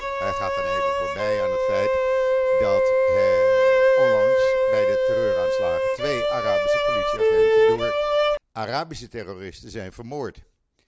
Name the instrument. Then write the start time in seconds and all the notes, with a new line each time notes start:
violin
0.00 C#5
1.18 C5
5.98 D5
7.17 A4
7.78 D5